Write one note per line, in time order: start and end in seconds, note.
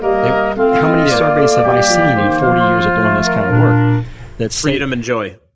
0.00 0.55 G3
0.00 0.54 A#3
0.00 0.55 A#4
0.00 0.55 D#5
0.55 1.09 A3
0.55 1.07 C4
0.55 1.62 F4
0.55 0.83 F5
0.83 1.09 D#5
1.07 2.95 A#3
1.07 1.37 A#3
1.07 2.15 D5
1.37 1.64 A3
1.62 1.88 G3
1.62 2.40 G4
1.88 2.15 F3
2.15 2.42 D#3
2.15 3.22 C5
2.40 3.49 F3
2.40 4.01 F4
2.98 3.48 A3
3.23 4.04 A#4
3.48 4.02 A#2
3.48 4.01 D4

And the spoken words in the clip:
They, how many Yeah. surveys have I seen in 40 years of doing this kind of work that say, Freedom and joy.